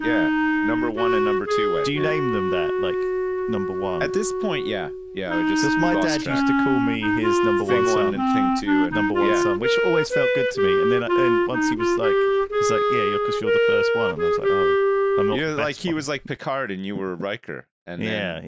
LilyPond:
\new Staff \with { instrumentName = "clarinet" } { \time 4/4 \tempo 4 = 125 dis'2 fis'4 gis'4 | fis'1~ | fis'2. dis'4~ | dis'4 cis'4. dis'8 f'4 |
fis'4 c'4 d'8 dis'8 f'4 | ais'4 b'4 g'4 f'4 | dis'8 f'8 g'4 gis'2 | ais'4. gis'8 g'2 | }